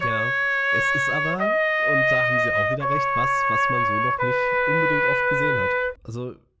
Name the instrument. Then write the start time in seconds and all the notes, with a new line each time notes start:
trumpet
0.00 C#5
1.39 D#5
2.80 C#5
4.18 B4